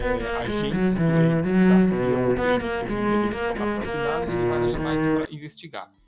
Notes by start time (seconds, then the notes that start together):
0.01 B3
0.21 A#3
0.47 G#3
0.72 F#3
0.97 E3
1.43 F#3
1.91 B2
2.37 B3
2.60 A#3
2.88 G#3
3.32 A#3
3.57 G#3
3.84 A#3
4.27 A#2
4.76 D#3